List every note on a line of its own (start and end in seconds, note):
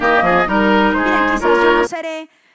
0.00 0.22 D#3
0.00 0.45 A#3
0.00 0.23 G4
0.00 0.48 D#5
0.22 0.45 F3
0.22 0.48 G#4
0.46 0.94 G3
0.46 1.40 D#4
0.46 0.92 A#4
0.46 0.95 A#4
0.92 1.41 G#3
0.92 1.40 G#4
0.92 1.39 C5
1.40 1.87 A#3
1.40 1.87 F4
1.40 1.87 A#4
1.40 1.87 C#5